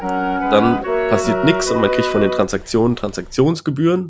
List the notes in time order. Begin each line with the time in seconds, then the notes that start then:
0.00 F#3 C#4 A#4 F#5
0.40 G#3 B4
0.81 A#3 F#4 C#5 E5
1.23 F#3 A#4
1.65 B3 B4 D#5